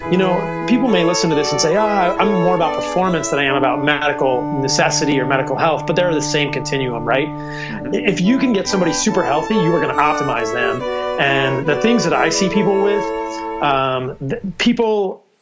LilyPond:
<<
  \new Staff \with { instrumentName = "violin" } { \time 4/4 \tempo 4 = 139 b'2 cis''4 d''4 | e''4 cis''4 d''4 e''4 | fis''1~ | fis''1~ |
fis''1 | g''4 a''2 fis''4 | e''4 d''4 cis''4 d''4 | e''8 d''8 cis''2. | }
  \new Staff \with { instrumentName = "flute" } { \time 4/4 gis'2 a'2 | b'4 a'4. gis'8 a'4~ | a'1~ | a'1~ |
a'1 | b'4 a'4 cis''4 d''4 | cis''4 b'4 gis'8 ais'8 b'4~ | b'4 a'2. | }
  \new Staff \with { instrumentName = "saxophone" } { \time 4/4 e'2. fis'4 | e'2 d'4 e'4 | d'1~ | d'1~ |
d'2. e'4 | d'4 e'4 a'2~ | a'8 g'8 fis'4 e'4 fis'4 | e'1 | }
  \new Staff \with { instrumentName = "tuba" } { \time 4/4 e2 a4 gis8 fis8 | gis4 a4 b4 cis'4 | d'2 d2~ | d1~ |
d2 d'4 cis'4 | b4 cis'4 a4 d'4 | a4 b4 cis'4 b8 a8 | gis4 a2. | }
>>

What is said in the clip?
you know, people may listen to this and say, ah, I'm more about performance than I am about medical necessity or medical health, but they're the same continuum, right? Mm-hmm. If you can get somebody super healthy, you are going to optimize them. And the things that I see people with, um, people